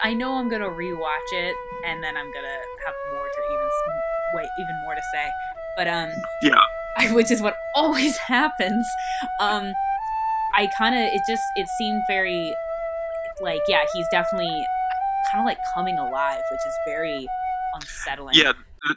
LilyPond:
\new Staff \with { instrumentName = "flute" } { \time 4/4 \tempo 4 = 108 b'1~ | b'4 cis''4 d''4 e''4 | fis''2 e''2~ | e''2. fis''4~ |
fis''4. g''8 a''4 g''4~ | g''4 fis''4 e''2 | d''4 e''4 fis''4 g''4 | fis''4 e''2 fis''4 | }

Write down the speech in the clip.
I know I'm gonna rewatch it and then I'm gonna have more to even wait even more to say. But um Yeah. I, which is what always happens. Um, I kind of it just it seemed very like yeah he's definitely kind of like coming alive, which is very unsettling. Yeah,